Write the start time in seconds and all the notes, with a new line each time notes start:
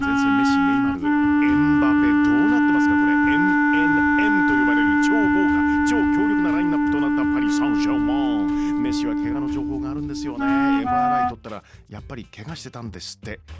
0.00 C#4
1.00 D4
10.35 C#4
10.82 B3